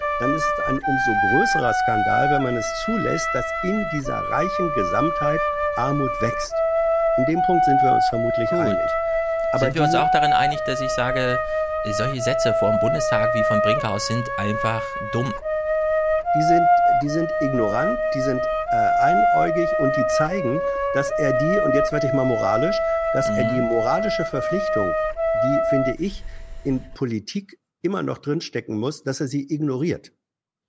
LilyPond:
\new Staff \with { instrumentName = "flute" } { \time 4/4 \tempo 4 = 74 d''4 g''4 fis''4 e''4~ | e''4 d''2. | e''4 fis''4 e''2 | fis''4 dis''2 e''4 |
dis''4 cis''2 dis''4 | f''4 dis''2 f''4 | dis''4 cis''4 dis''4 e''4~ | e''2 dis''4 e''4 | }